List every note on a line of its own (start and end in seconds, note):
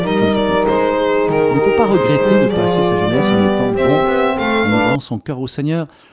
0.00 0.66 G3
0.00 2.47 D#4
0.00 0.95 A#4
0.00 0.34 D#5
0.34 0.65 D5
0.66 1.28 G#3
0.66 1.28 C5
0.96 1.58 G#4
1.28 1.89 D#3
1.28 1.92 A#4
1.58 1.89 G4
1.89 2.20 G#3
1.89 3.10 G#4
1.89 2.49 C5
2.21 2.50 G3
2.49 3.12 F3
2.49 3.10 F4
2.49 3.73 D5
3.10 3.74 G3
3.10 3.72 B3
3.10 4.34 G4
3.74 4.05 C4
3.74 4.67 C4
3.74 4.38 E5
4.06 4.37 B3
4.37 4.95 A3
4.37 4.68 A4
4.37 4.95 F5
4.67 4.95 D4
4.67 4.95 B4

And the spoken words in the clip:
Psaume 71. Il ne faut pas regretter de passer sa jeunesse en étant bon, en ouvrant son cœur au Seigneur,